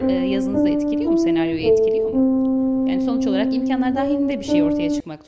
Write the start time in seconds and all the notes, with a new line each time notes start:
0.00 C4
0.53 D4
1.05 E4
1.63 A3
2.13 C4
3.94 C#4
4.48 D4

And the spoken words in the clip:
e, yazınızda etkiliyor mu? Senaryoyu etkiliyor mu? Yani sonuç olarak imkanlar dahilinde bir şey ortaya çıkmak